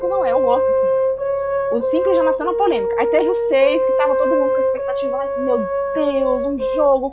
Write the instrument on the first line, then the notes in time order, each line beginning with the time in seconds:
horn
0.00 C5
1.17 C#5
1.79 C5
2.40 A#4
3.58 C5
4.76 C#5
6.58 C5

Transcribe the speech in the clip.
que não é, eu gosto do 5. O 5 já nasceu na polêmica. Aí teve o 6, que tava todo mundo com a expectativa lá, assim, meu Deus, um jogo